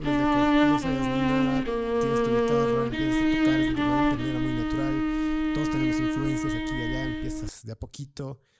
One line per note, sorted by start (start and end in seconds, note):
0.04 0.81 D4
0.81 1.64 C4
1.66 2.91 A#3
2.92 3.75 D#4
3.75 4.17 D4
4.18 7.49 D#4